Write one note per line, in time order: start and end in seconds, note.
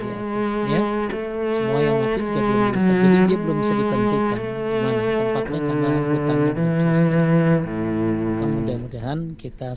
0.00 1.09 G#3
1.12 2.19 A3
2.19 2.74 G#3
2.74 3.29 F#3
3.29 4.36 G#3
4.36 5.45 A3
5.47 6.55 D3
6.55 7.64 E3
7.65 8.74 A2